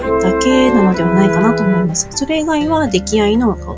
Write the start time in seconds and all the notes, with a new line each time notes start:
0.00 A3 C4 E4 C5
0.47 D4 F#4
0.93 E3 E4 G#4 B4